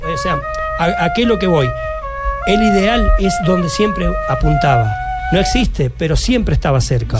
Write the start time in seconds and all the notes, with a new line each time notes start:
0.01 C#5
0.41 D#5
0.79 F5
1.21 D#5
2.01 C#5
2.41 F5
2.80 D#5
3.23 F5
3.43 D#5
3.60 C#5
4.01 D#5
4.43 F5
4.83 F#5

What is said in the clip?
O sea, ¿a, a qué es lo que voy? El ideal es donde siempre apuntaba. No existe, pero siempre estaba cerca.